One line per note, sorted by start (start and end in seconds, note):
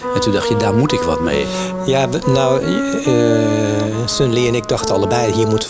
0.01 0.40 B3
0.40 0.84 A#3
0.86 1.29 B3
1.29 2.16 F#3
2.21 2.60 B3
2.60 3.03 C#4
3.03 3.90 D4
3.90 4.77 G#3
4.78 5.64 A3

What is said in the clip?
En toen dacht je, daar moet ik wat mee. Ja, nou, eh Sun Lee en ik dachten allebei, hier moeten